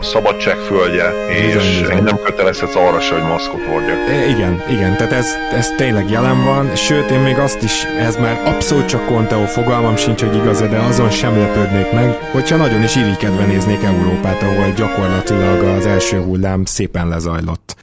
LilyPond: <<
  \new Staff \with { instrumentName = "violin" } { \time 4/4 \tempo 4 = 118 dis''1~ | dis''4 f''2 gis''4~ | gis''4 g''2. | ais''4 gis''2 g''4 |
f''4 fis''8 f''2~ f''8 | dis''2 f''2 | g''2 ais''2 | gis''4 f''8 fis''8 f''8. dis''16 cis''4 | }
  \new Staff \with { instrumentName = "violin" } { \time 4/4 c''1~ | c''4 cis''2 ais'4~ | ais'1 | cis''4 c''2 ais'4~ |
ais'2.~ ais'8 gis'8 | g'4 ais'4 c''4 ais'4~ | ais'1 | c''4 cis''4 c''4 ais'4 | }
  \new Staff \with { instrumentName = "viola" } { \time 4/4 gis'1~ | gis'2. f'4~ | f'4 dis'2.~ | dis'1 |
d'4 dis'2 d'4 | ais4 dis'2 d'4 | dis'1~ | dis'4 cis'8 dis'8 f'2 | }
  \new Staff \with { instrumentName = "cello" } { \time 4/4 gis1~ | gis4 cis'2 d'4~ | d'4 dis'2. | g4 gis2 dis'4 |
ais8 gis8 fis8 gis8 ais4 ais,4 | dis4 g4 gis4 ais4 | dis2 fis4 g4 | gis4 ais4 a4 ais4 | }
>>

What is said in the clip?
szabadság földje, és bizony, bizony. nem kötelezhetsz arra se, hogy maszkot hordjak. E, igen, igen, tehát ez, ez tényleg jelen van, sőt, én még azt is, ez már abszolút csak Conteo fogalmam sincs, hogy igaz de azon sem lepődnék meg, hogyha nagyon is irigykedve néznék Európát, ahol gyakorlatilag az első hullám szépen lezajlott.